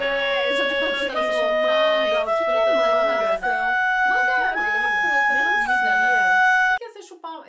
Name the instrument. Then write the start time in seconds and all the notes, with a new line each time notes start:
clarinet
0.00 C#5
1.13 D#5
2.25 E5
3.41 F#5
4.53 G#5
5.67 F#5